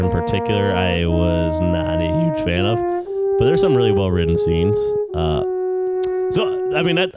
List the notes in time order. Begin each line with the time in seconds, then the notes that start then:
0.00 A#3
1.01 D#4
2.53 F4
3.05 G4
4.08 G#4
5.08 F#4